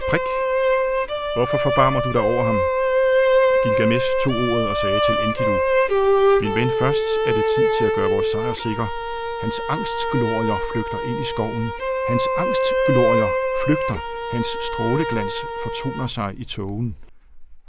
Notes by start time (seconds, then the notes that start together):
0.00 C5
1.08 D5
2.15 C5
4.28 D5
5.36 C5
5.88 G4
6.42 A4
8.58 A#4
11.79 C5
13.95 A#4